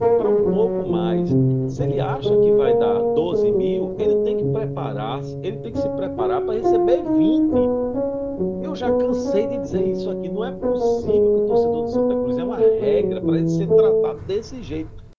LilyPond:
\new Staff \with { instrumentName = "tuba" } { \time 4/4 \tempo 4 = 136 ais8 gis8 fis4 f4 c4 | cis4 gis4 ais4. gis8 | fis4 gis4 cis2~ | cis4 cis'4 fis'4 f'4 |
dis'4 b4 cis'4 fis4 | b4 cis'4 fis2 | b8 ais8 gis4 ais4 b4~ | b8 a8 gis8 fis8 e4 a4 | }